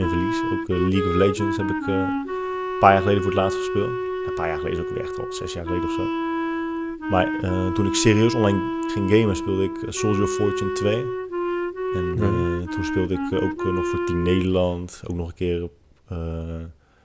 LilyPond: \new Staff \with { instrumentName = "clarinet" } { \time 4/4 \tempo 4 = 133 e'4. fis'8 gis'4 e'8 dis'8 | cis'4 fis'2.~ | fis'1~ | fis'8 e'2. dis'8~ |
dis'8 e'2.~ e'8~ | e'2 fis'2~ | fis'4 f'4 fis'4 f'4 | dis'4 cis'8 dis'8 f'2 | }